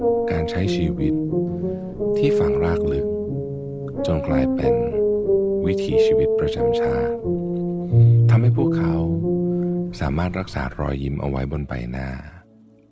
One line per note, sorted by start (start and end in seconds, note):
0.00 0.64 A#3
0.64 0.97 F3
0.97 1.29 D#3
1.31 1.61 F3
1.61 1.94 F#3
1.98 3.28 G#3
3.28 3.94 C#3
3.96 4.28 C#4
4.28 4.61 C4
4.62 4.91 A#3
4.91 5.24 G#3
5.25 5.90 G3
5.90 6.56 A3
6.57 7.23 A#3
7.24 7.90 F3
7.90 8.56 A#2
8.56 9.22 E3
9.22 9.88 F3